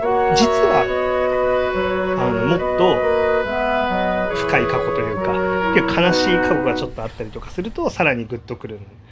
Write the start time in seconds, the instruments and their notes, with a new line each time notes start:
0.00 bassoon A#3, clarinet F#4, oboe C#5, flute F#5
0.41 flute E5
0.86 bassoon B3, flute D#5
1.30 oboe B4
1.72 bassoon F#3, flute C#5
2.18 oboe A#4
2.57 bassoon B3, oboe B4, flute D#5
3.01 bassoon A#3
3.44 bassoon G#3, clarinet B3, flute E5
3.89 bassoon F#3, flute D#5
4.26 bassoon E3, clarinet G#4, flute C#5
5.15 bassoon F#3, clarinet F#4, oboe A#4
5.61 clarinet E4
6.00 bassoon B2, clarinet D#4, oboe F#4, flute B4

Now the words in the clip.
実は、あの、もっと、深い過去というか結構悲しい過去がちょっとあったりとかするとさらにグッとくるん